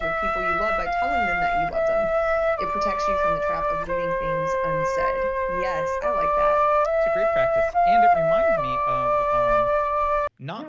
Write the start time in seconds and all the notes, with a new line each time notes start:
0.00 E5
0.85 F5
1.72 E5
2.56 D5
3.87 C5
6.02 D5
6.85 E5
7.73 F5
8.14 E5
8.57 D5